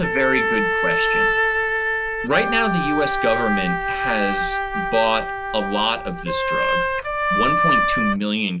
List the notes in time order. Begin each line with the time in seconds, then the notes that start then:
0.01 A4
2.30 G4
6.26 C5
7.04 D5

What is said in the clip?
a very good question. Right now, the US government has bought a lot of this drug, 1.2 million